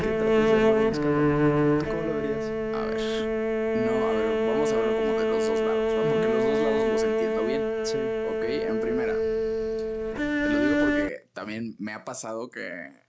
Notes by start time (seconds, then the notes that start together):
0.00 A3
0.91 D3
1.85 A3
10.16 D4